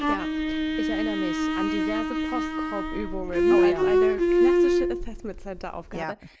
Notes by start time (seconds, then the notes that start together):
0.00 D4
0.18 D#4
3.33 F4
3.76 F#4
4.18 F4